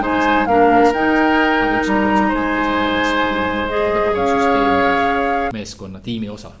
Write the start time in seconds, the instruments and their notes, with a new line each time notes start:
0.00 bassoon G#3, clarinet D#4, oboe C5, flute G#5
0.46 bassoon A#3, clarinet D4, oboe A#4, flute F5
0.93 bassoon D#4, clarinet D#4, flute G5
1.86 bassoon G3, flute A#5
2.28 bassoon G#3, oboe C5, flute G#5
3.68 clarinet G#4, flute D#5
4.13 bassoon C#4, oboe C#5, flute F5